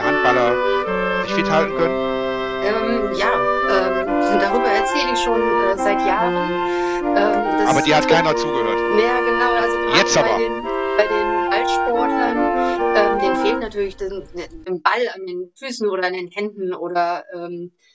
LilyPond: <<
  \new Staff \with { instrumentName = "flute" } { \time 4/4 \tempo 4 = 141 d''1 | e''2.~ e''8 d''8~ | d''8 e''4 f''4 g''4 a''8~ | a''8 ais''4 g''4 a''4.~ |
a''8 f''4 g''4 a''4 ais''8~ | ais''1~ | ais''2 a''4 g''4 | a''8 g''8 f''4 g''2 | }
  \new Staff \with { instrumentName = "oboe" } { \time 4/4 a'4 b'4 c''4 b'4 | c''2.~ c''8 d''8~ | d''4 c''8 b'4 c''4.~ | c''8 d''4 c''2~ c''8~ |
c''8 ais'2 c''4 d''8~ | d''1~ | d''4 c''2 ais'4 | a'2 d''4 c''8 ais'8 | }
  \new Staff \with { instrumentName = "clarinet" } { \time 4/4 fis'4. g'8 a'4 g'4~ | g'1~ | g'4. f'4 g'4 f'8~ | f'4. e'4 f'4.~ |
f'4. dis'2 f'8~ | f'1~ | f'4 g'4 f'2 | e'4 f'2 e'4 | }
  \new Staff \with { instrumentName = "bassoon" } { \time 4/4 d'8 cis'8 b4 fis4 g4 | c2~ c8 c'4 b8~ | b8 c'4 d'4 e'4 f'8~ | f'8 ais4 c'4 f4 f'8~ |
f'8 d'4 dis'4 c'4 ais8~ | ais1~ | ais4 e'4 f'2 | cis'4 d'8 c'8 ais4 c'4 | }
>>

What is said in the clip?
Handballer sich fit halten können? Ähm, ja, ähm, darüber erzähle ich schon äh, seit Jahren. Ähm, aber die hat keiner zugehört. Ja, genau. Also gerade Jetzt aber. bei den bei den Ballsportlern, ähm, denen fehlt natürlich den, den, Ball an den Füßen oder an den Händen oder ähm,